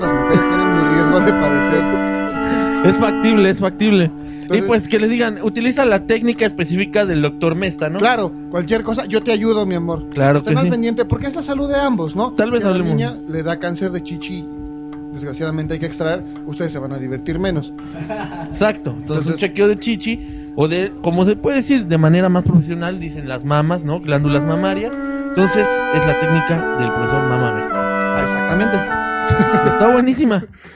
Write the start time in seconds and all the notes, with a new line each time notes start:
0.00 B3 D4 F#4 D5
0.59 A3
1.16 G3 B4 E5
2.31 A3 C#4 A4
3.47 D3 D4 F#5
24.24 D4
24.85 C#4
25.37 B3 B4 G5
26.56 A3 F#4 F#5
27.69 G3 B4 E5
28.30 F#5
28.59 G5
28.86 A3 A4 F#5
29.45 B3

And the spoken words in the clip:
las mujeres tienen el riesgo de padecer. Es factible, es factible. Entonces- y pues que le digan, utiliza la técnica específica del doctor Mesta, ¿no? Claro, cualquier cosa, yo te ayudo, mi amor. Claro Estén al sí. pendiente, porque es la salud de ambos, ¿no? Tal vez si a la niña le da cáncer de chichi, desgraciadamente hay que extraer, ustedes se van a divertir menos. Exacto. Entonces, Entonces- un chequeo de chichi, o de, como se puede decir de manera más profesional, dicen las mamas, ¿no? Glándulas mamarias. Entonces, es la técnica del profesor Mama Mesta. Ah, exactamente. Está buenísima.